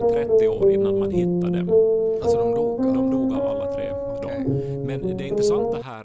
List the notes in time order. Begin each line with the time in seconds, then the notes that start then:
0.00 A#3
0.28 A3
0.59 G3
1.12 F3
1.67 A3
2.23 A#3
2.78 C4
3.34 C#4
4.47 C#3
5.02 F#3
5.30 G#3
5.57 A#3